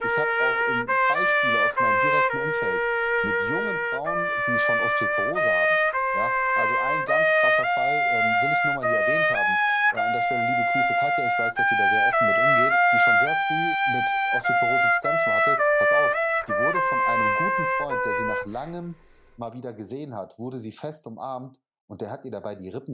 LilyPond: \new Staff \with { instrumentName = "trumpet" } { \time 4/4 \tempo 4 = 104 ais'4. c''8 d''4 c''4 | ais'2. d''4~ | d''4~ d''16 dis''4 c''4.~ c''16~ | c''16 dis''4 f''2 dis''8.~ |
dis''16 gis''4 f''2~ f''8. | g''4 e''4 f''4 g''4~ | g''4 f''4 e''4 d''4 | e''8 d''8 c''2 b'4 | }